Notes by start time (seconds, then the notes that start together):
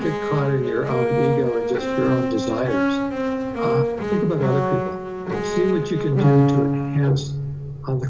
0.00 G#3
0.89 A#3
1.77 C4
2.67 C#4
3.10 C4
3.55 A#3
3.99 G#3
4.42 F#3
5.33 G#3
6.19 C#3